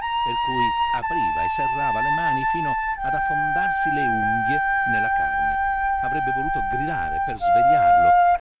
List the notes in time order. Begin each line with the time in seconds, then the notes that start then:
0.00 A#5
1.01 A5
2.96 G5
7.39 F5